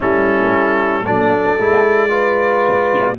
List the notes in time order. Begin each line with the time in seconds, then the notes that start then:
0.00 G3 C#4 E4 A4
1.05 F#3 D4 A4 D5
1.57 G#3 E4
2.09 F4 B4